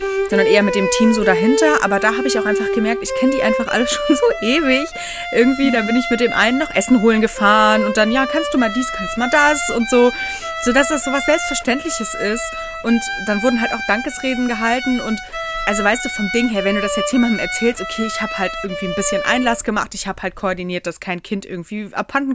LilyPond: \new Staff \with { instrumentName = "violin" } { \time 4/4 \tempo 4 = 98 g'8 a'8 b'4 a'4 g'4~ | g'4 c''4 d''4 e''4 | f''1 | c''4 d''4 e''4 f''4 |
g''4 e''4 f''4 e''4~ | e''4 g''2 fis''4~ | fis''4 e''4 fis''4 d''4 | fis''4 e''4. d''4. | }